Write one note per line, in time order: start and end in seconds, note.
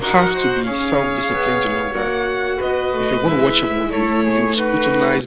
0.00 0.65 D#4
0.00 0.66 F#4
0.00 0.33 A#4
0.00 0.63 F#5
0.33 0.64 C5
0.63 1.30 C#4
0.63 1.91 G#4
0.63 2.57 C#5
0.63 1.93 F5
1.32 1.93 B3
1.91 2.58 A#3
1.91 3.21 F#4
1.91 2.61 F#5
2.57 2.93 B3
2.57 3.87 B4
2.57 3.26 D#5
2.93 3.25 A3
3.26 3.89 G#3
3.26 4.55 E4
3.26 3.90 E5
3.89 5.20 A3
3.89 4.24 A4
3.89 4.56 C#5
4.24 4.56 G#4
4.55 5.21 D#4
4.55 5.21 F#4
4.55 5.21 B4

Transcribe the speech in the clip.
have to be self-disciplined to know that if you're going to watch a movie, you scrutinize